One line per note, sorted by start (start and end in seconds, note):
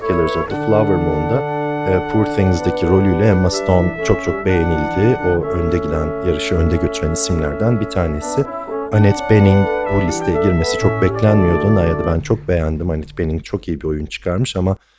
0.00 0.47 A3
0.00 0.47 E4
0.00 0.47 C#5
0.00 0.23 C#5
0.23 0.46 B4
0.46 1.87 D3
0.46 3.98 D4
0.46 2.57 A4
0.46 3.52 F#5
1.87 2.34 D4
2.34 2.57 C#4
2.58 2.82 B3
2.58 4.00 B4
2.82 3.05 A3
3.08 3.28 G3
3.28 3.50 F#3
3.50 3.74 G3
3.50 4.46 E5
3.75 3.96 E3
3.96 4.19 A3
3.96 4.44 C#4
3.96 9.38 A4
4.25 4.45 G3
4.44 4.68 F#3
4.44 5.38 D4
4.44 5.41 F#5
4.71 4.95 E3
4.95 5.06 D3
5.06 5.16 F#3
5.16 5.40 D3
5.41 8.22 A3
5.41 8.20 C#4
5.41 8.92 E5
8.20 8.45 B3
8.20 8.43 D4
8.44 8.68 C#4
8.44 8.67 E4
8.68 8.91 A3
8.68 8.91 C#4
8.91 9.14 D4
8.91 10.55 D4
8.91 9.85 F#5
9.16 9.39 C#4
9.38 9.63 B3
9.38 10.06 B4
9.63 9.86 A3
9.85 10.07 G3
9.85 10.08 E5
10.06 10.30 E3
10.06 10.30 G4
10.06 10.20 F#5
10.21 10.33 G5
10.31 10.78 A3
10.31 11.01 A4
10.31 11.14 E5
10.58 10.78 B3
10.78 11.26 A2
10.78 11.24 C#4
11.04 11.25 G4
11.14 12.19 D5
11.24 12.20 D3
11.24 12.17 A3
11.24 12.19 F#4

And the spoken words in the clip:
Killers of the Flower Moon'da e, Poor Things'deki rolüyle Emma Stone çok çok beğenildi. O önde giden, yarışı önde götüren isimlerden bir tanesi. Annette Bening bu listeye girmesi çok beklenmiyordu. Naiad'ı ben çok beğendim. Annette Bening çok iyi bir oyun çıkarmış ama